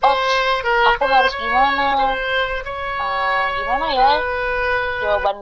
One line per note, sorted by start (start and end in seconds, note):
0.01 0.63 C5
0.63 0.96 A#4
1.00 1.31 C5
1.31 1.97 C#5
1.98 2.63 C5
2.64 3.96 C#5
3.96 5.27 B4